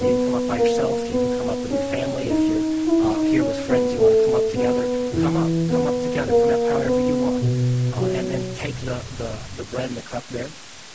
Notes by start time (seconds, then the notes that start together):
0.00 B3
0.56 A#3
1.11 B3
1.70 C#4
2.29 D#4
2.86 E4
3.12 D#4
3.39 C#4
3.69 B3
3.97 A3
4.55 B3
5.13 E3
5.69 B3
6.28 A#3
6.86 B3
7.41 B2
7.99 F#3